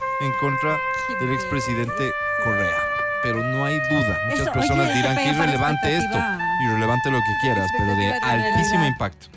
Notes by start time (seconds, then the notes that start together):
0.00 C5
1.86 D5
3.35 D#5
4.52 F5
4.88 G5
6.38 A5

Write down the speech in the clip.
en contra del expresidente. Correa. Pero no hay duda. Muchas Eso, personas oye, dirán que irrelevante esto, irrelevante lo que quieras, pero de altísimo realidad. impacto.